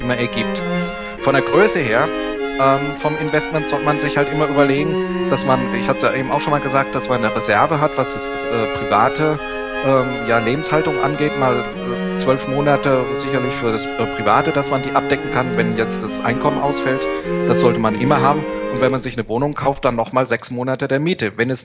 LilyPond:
<<
  \new Staff \with { instrumentName = "violin" } { \time 4/4 \tempo 4 = 101 dis''4 f''4 cis''4 dis''4 | f''4 g''8 fis''8 gis''4 f''4 | ais''2 gis''2 | dis''4 f''2~ f''16 fis''8 gis''16~ |
gis''8. f''4 fis''4 f''4 dis''16~ | dis''4.~ dis''16 f''2~ f''16~ | f''2. dis''4 | cis''4 c''4 ais'4 c''4 | }
  \new Staff \with { instrumentName = "violin" } { \time 4/4 c''2 ais'4 gis'4~ | gis'4 ais'4 gis'2 | cis''2 c''8 ais'8 c''4~ | c''4 cis''2~ cis''8. dis''16~ |
dis''8. cis''2.~ cis''16~ | cis''8. c''4 cis''4~ cis''16 gis'4~ | gis'2.~ gis'8 fis'8 | f'8 g'8 gis'4 ais'4. gis'8 | }
  \new Staff \with { instrumentName = "viola" } { \time 4/4 gis'2 f'4 dis'4 | cis'2 dis'4 cis'4 | fis'8 f'8 dis'2. | gis'1~ |
gis'4.~ gis'16 fis'4 gis'4 ais'16~ | ais'8. gis'2~ gis'16 cis'4~ | cis'2 gis8 ais8 c'4 | cis'8 dis'8 f'4 dis'2 | }
  \new Staff \with { instrumentName = "cello" } { \time 4/4 gis8 g8 f8 gis8 ais4 c'4 | cis'4 ais4 c'4 cis'4 | fis4 g4 gis2~ | gis4 cis'2~ cis'8. c'16~ |
c'8. cis'8 c'8 ais4 gis4 fis16~ | fis8. gis4 cis4~ cis16 cis'4 | cis4. dis8 f8 fis8 gis4 | ais4 f4 g4 gis4 | }
>>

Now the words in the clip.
immer ergibt. Von der Größe her ähm, vom Investment sollte man sich halt immer überlegen, dass man, ich hatte es ja eben auch schon mal gesagt, dass man eine Reserve hat, was das äh, private ähm, ja, Lebenshaltung angeht, mal äh, zwölf Monate sicherlich für das äh, Private, dass man die abdecken kann, wenn jetzt das Einkommen ausfällt. Das sollte man immer haben. Und wenn man sich eine Wohnung kauft, dann nochmal sechs Monate der Miete, wenn es